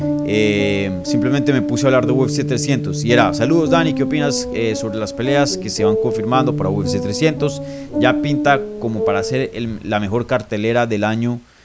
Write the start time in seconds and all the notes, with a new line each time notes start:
0.00 D4
0.57 C#4
1.04 D4
1.99 D3
3.08 D4
3.65 C4
4.17 B3
4.70 C#4
5.24 D4
5.49 F#3
5.77 A3
6.30 D3
6.83 B3
7.36 C#4
7.92 D4
8.44 G#3
8.96 A3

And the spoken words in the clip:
Eh, simplemente me puse a hablar de UFC 300 y era, saludos Dani, ¿qué opinas eh, sobre las peleas que se van confirmando para UFC 300? Ya pinta como para ser la mejor cartelera del año